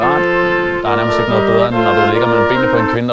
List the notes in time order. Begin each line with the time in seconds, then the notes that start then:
0.00 F3 F4 A4 C5
0.84 A#3 A#4 D5
1.07 A3
1.26 G3 G4 D#5
1.70 A3 F4 C5 F5
2.13 A#3 A#4 D5
2.53 C4 D#4 C5
2.77 A4